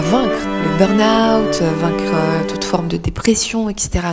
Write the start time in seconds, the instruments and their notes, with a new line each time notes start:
0.00 cello B3, viola D4, violin F#4 D5
0.20 cello A3
0.38 cello G3, violin B4 E5
0.82 cello A3, viola C#4, violin A4
1.02 violin G4
1.22 cello D3, viola D4, violin F#4 D5
1.66 cello G3, violin G4 B4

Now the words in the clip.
vaincre le burn-out, vaincre toute forme de dépression, etc.